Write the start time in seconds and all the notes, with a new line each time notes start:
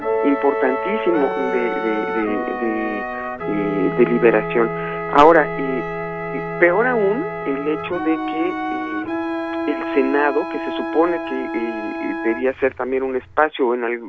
0.00 A3 A4 C#5 E5
1.12 F#3 F#5
2.22 B3 F#4 B4 D#5
3.39 E3 G#4 E5
7.90 D#4 F#4 F#5
9.04 E4 G#5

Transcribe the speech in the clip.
importantísimo de, de, eh, liberación. Ahora, eh, peor aún, el hecho de que eh, el Senado, que se supone que eh, debía ser también un espacio, en,